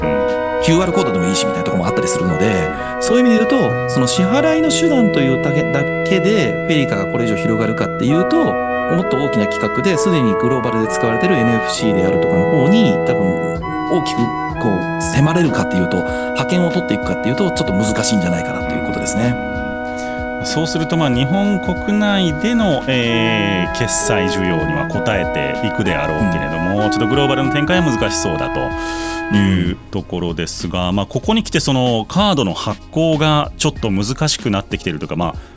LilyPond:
<<
  \new Staff \with { instrumentName = "trumpet" } { \time 4/4 \tempo 4 = 65 fis''2~ fis''8 e''8 dis''4~ | dis''8 e''2.~ e''8~ | e''8. dis''4 e''4 cis''4 dis''16~ | dis''8. e''2 b''4 gis''16~ |
gis''8. fis''2.~ fis''16~ | fis''1~ | fis''4 gis''2 fis''4 | gis''4 fis''4 gis''2 | }
  \new Staff \with { instrumentName = "horn" } { \time 4/4 b'4 cis''4 b'8 ais'8 b'4~ | b'1~ | b'2~ b'8. a'4~ a'16~ | a'8. gis'2 b'4~ b'16~ |
b'1~ | b'1~ | b'1~ | b'1 | }
  \new Staff \with { instrumentName = "trombone" } { \time 4/4 dis'4 cis'4 fis'2~ | fis'4 gis'2.~ | gis'8. fis'4 e'2 fis'16~ | fis'8. b2 fis'4 e'16~ |
e'8. dis'2.~ dis'16~ | dis'1~ | dis'4 e'2 dis'4 | e'4 fis'4 e'2 | }
  \new Staff \with { instrumentName = "tuba" } { \time 4/4 b4 ais4 fis4 b4 | b,4 e2.~ | e8. b4 gis4 a4 fis16~ | fis8. e2 dis4 e16~ |
e8. b2.~ b16~ | b1~ | b4 e8 fis8 gis8 e8 b4 | cis'4 dis'4 e'2 | }
>>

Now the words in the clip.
うん QR コードでもいいしみたいなところもあったりするので、そういう意味で言うと、その支払いの手段というだけで、 FeliCaがこれ以上広がるかっていうと、もっと大きな企画ですでにグローバルで使われている NFC であるとかの方に多分 大きくこう迫れるかっていうと派遣を取っていくかっていうとちょっと難しいんじゃないかなということですね。そうするとまあ日本国内での、えー、決済需要には応えていくであろうけれども、うん、ちょっとグローバルの展開は難しそうだというところですが、うん、まあ、ここにきてそのカードの発行がちょっと難しくなってきているとか、まあ、